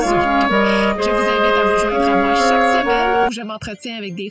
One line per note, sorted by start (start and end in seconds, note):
0.00 0.49 G#3
0.00 0.24 F4
0.00 0.94 C#5
0.00 0.48 F5
0.24 0.47 C#4
0.48 0.96 G3
0.48 0.95 A#4
0.48 1.89 D#5
0.95 1.90 G#3
0.95 2.82 G#4
0.95 1.91 C5
1.89 2.37 C#4
1.89 3.29 C#5
1.89 2.83 F5
2.37 2.84 C4
2.84 3.29 A#3
2.84 3.29 A#4
2.84 3.29 F#5